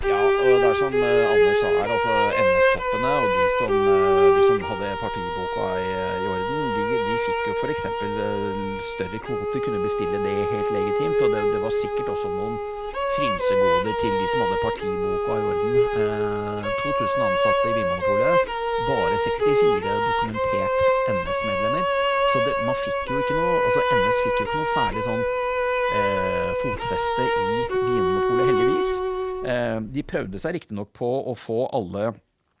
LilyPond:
\new Staff \with { instrumentName = "violin" } { \time 4/4 \tempo 4 = 65 g'4 gis'4 ais'8 c''8 b'4 | g'4 ais'2.~ | ais'2 gis'2~ | gis'2 cis''8 b'8 ais'4 |
gis'2 cis''4. c''8 | ais'4 gis'8 ais'8 c''4 cis''4~ | cis''4 b'4. ais'8 b'4~ | b'4 ais'4 fis'2 | }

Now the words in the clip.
Ja, og det er som eh, Anders sa her, altså NS-toppene og de som, eh, de som hadde partiboka i, i orden, de, de fikk jo f.eks. større kvoter, kunne bestille det helt legitimt. Og det, det var sikkert også noen frynsegoder til de som hadde partiboka i orden. Eh, 2000 ansatte i Vinmonopolet, bare 64 dokumentert NS-medlemmer. Så det, man fikk jo ikke noe, altså NS fikk jo ikke noe særlig sånn eh, fotfeste i Vinmonopolet, heldigvis. Eh, de prøvde seg riktignok på å få alle